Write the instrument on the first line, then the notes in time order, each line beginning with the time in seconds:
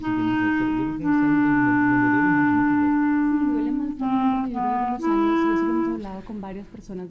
clarinet
0.00 D#4
0.99 D4
3.97 C4
4.50 B3
4.99 E4